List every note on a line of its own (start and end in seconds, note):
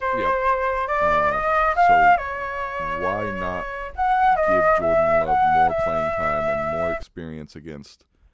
0.01 0.87 C5
0.87 1.31 D5
1.31 1.74 D#5
1.75 2.17 F5
2.17 3.92 C#5
3.95 4.36 F#5
4.36 4.80 D#5
4.81 5.24 E5
5.25 5.69 F#5
5.69 7.00 E5